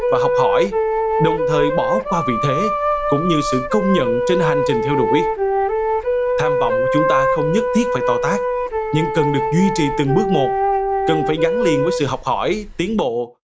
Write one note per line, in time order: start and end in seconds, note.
0.00 0.67 B4
0.71 1.37 A4
1.37 1.69 B4
1.69 2.02 C5
2.04 3.69 D5
3.69 4.02 C5
4.03 4.68 B4
4.68 5.35 A4
5.36 5.68 G4
5.68 6.01 A4
6.03 6.69 B4
6.69 7.35 C5
7.35 8.69 B4
8.71 10.04 A4
10.05 11.36 G4
11.36 12.03 B4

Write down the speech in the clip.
và học hỏi đồng thời bỏ qua vị thế, cũng như sự công nhận trên hành trình theo đuổi. Tham vọng của chúng ta không nhất thiết phải to tác nhưng cần được duy trì từng bước một. Cần phải gắn liền với sự học hỏi, tiến bộ